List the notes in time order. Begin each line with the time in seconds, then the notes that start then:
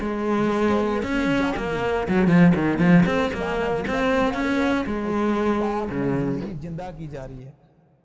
0.00 G#3
1.02 C#4
1.56 A#3
2.08 F#3
2.27 F3
2.55 D#3
2.78 F3
3.06 C4
3.33 A#3
3.87 C4
4.33 C#4
4.86 G#3
5.89 C#3